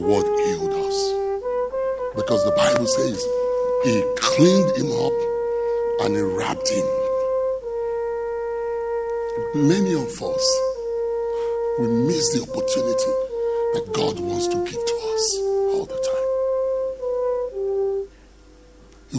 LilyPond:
\new Staff \with { instrumentName = "horn" } { \time 4/4 \tempo 4 = 106 gis'4 g'4. b'8 c''8 b'16 c''16 | d''4 c''8 b'2 c''8~ | c''8 ais'2. c''8~ | c''4. ais'2~ ais'8~ |
ais'2 c''4 ais'4~ | ais'2 c''4. ais'8~ | ais'8 a'8 f'4 ais'8 a'8 g'4 | c''2 b'4 g'4 | }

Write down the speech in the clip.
what healed us. Because the Bible says he cleaned him up and he wrapped him Many of us, we miss the opportunity that God wants to give to us all the time. He